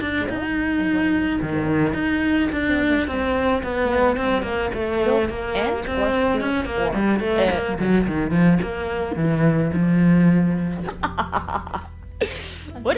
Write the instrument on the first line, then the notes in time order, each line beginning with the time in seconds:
cello
0.00 D4
0.29 D#4
1.41 D#3
1.93 D#4
2.52 D4
3.07 C4
3.63 B3
4.17 C4
4.42 A#3
4.74 A3
5.29 A#3
5.86 C4
6.40 C#4
6.65 A#3
6.94 G3
7.20 A3
7.50 A#3
7.79 F#3
8.07 D#3
8.31 F3
8.62 A#3
9.15 E3
9.72 F3